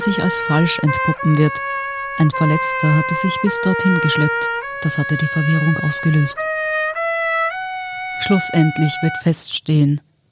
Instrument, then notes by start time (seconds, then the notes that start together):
trumpet
0.00 A#4
0.86 C5
1.17 C#5
2.32 C5
3.46 A#4
4.61 C#5
6.36 D#5
6.94 E5
7.50 F#5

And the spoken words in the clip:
sich als falsch entpuppen wird, ein Verletzter hatte sich bis dorthin geschleppt, das hatte die Verwirrung ausgelöst. Schlussendlich wird feststehen,